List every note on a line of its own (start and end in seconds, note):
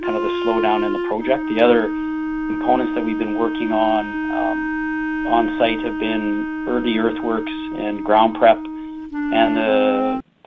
0.00 1.13 F4
1.17 9.10 D#4
9.10 9.64 D4
9.64 10.20 C4